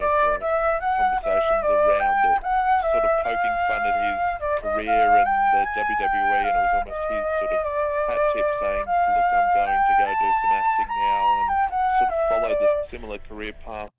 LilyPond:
\new Staff \with { instrumentName = "flute" } { \time 4/4 \tempo 4 = 149 d''4 e''4 fis''4 e''4 | d''4 g''4 fis''4 e''4 | f''2. d''8 dis''8 | f''4 g''4 gis''4 g''4 |
f''4 dis''2 d''4~ | d''2 f''2 | g''4 a''2 ais''4~ | ais''8 g''8 fis''4 e''4 d''4 | }